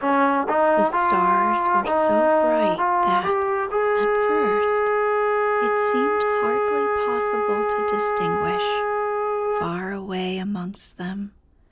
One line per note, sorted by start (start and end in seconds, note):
0.01 0.47 C#4
0.49 0.92 D#4
0.92 1.85 F4
1.85 2.77 D#4
2.77 3.23 F4
3.23 3.69 G4
3.70 9.68 G#4